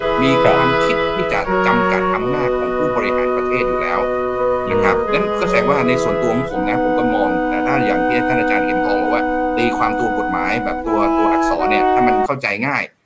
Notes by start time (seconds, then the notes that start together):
0.00 E3 G#4 B4 E5
1.43 F#3 F#4 A#4 C#5
2.17 B2 B4 D#5
4.36 B3
4.69 A#3
5.04 G#3 G#4
5.44 F#3
5.79 E3 E5
6.49 B3 D#4 F#5
10.84 E4 G#5
11.56 D#4 F#4 F#5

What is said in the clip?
มีครับความคิดที่จะจำกัดอำนาจของผู้บริหารประเทศอยู่แล้วนะครับนั่นก็แสดงว่าในส่วนตัวของผมนะ ผมก็มอง แต่ถ้าอย่างที่ท่านอาจารย์เข็มทองบอกว่าตีความตัวกฎหมายแบบตัวตัวอักษรเนี่ย ถ้ามันเข้าใจง่าย